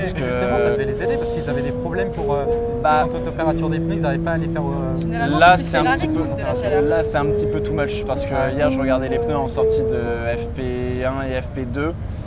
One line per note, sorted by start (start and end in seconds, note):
0.00 0.48 F#3
0.52 0.99 G#3
1.02 1.47 A#3
1.47 1.94 B3
1.94 2.17 A#3
2.17 2.41 G#3
2.43 2.88 A#3
2.88 3.36 B3
3.37 5.75 E3
5.75 5.99 E4
5.99 6.22 D#4
6.22 6.45 C#4
6.50 6.68 B3
6.68 7.15 A3
7.16 8.11 G#3
8.12 8.60 C#4
8.60 9.07 C4
9.07 9.55 A#3
9.55 10.03 A3
10.04 10.51 A#3